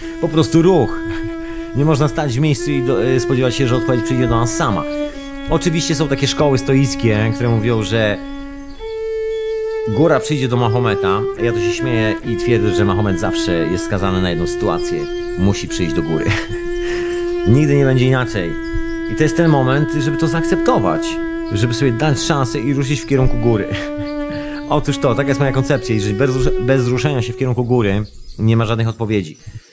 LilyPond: \new Staff \with { instrumentName = "viola" } { \time 4/4 \tempo 4 = 70 e'2. f'4 | e'4. d'8 cis'2~ | cis'2~ cis'16 a'4.~ a'16~ | a'16 g'4 f'8 e'8 f'4 e'8.~ |
e'16 f'2 e'4 f'8.~ | f'4~ f'16 e'2~ e'8.~ | e'2. d'4~ | d'4 cis'4 fis'2 | }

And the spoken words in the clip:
po prostu ruch. Nie można stać w miejscu i do, e, spodziewać się, że odpowiedź przyjdzie do nas sama. Oczywiście są takie szkoły stoickie, które mówią, że góra przyjdzie do Mahometa. Ja to się śmieję i twierdzę, że Mahomet zawsze jest skazany na jedną sytuację. Musi przyjść do góry. Nigdy nie będzie inaczej. I to jest ten moment, żeby to zaakceptować, żeby sobie dać szansę i ruszyć w kierunku góry. Otóż to, taka jest moja koncepcja. Jeżeli bez, bez ruszenia się w kierunku góry nie ma żadnych odpowiedzi.